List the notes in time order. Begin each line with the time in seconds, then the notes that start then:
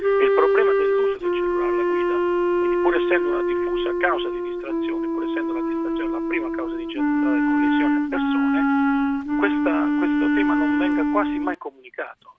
0.00 G4
1.20 F4
4.64 E4
6.94 D4
8.08 C#4
9.25 D4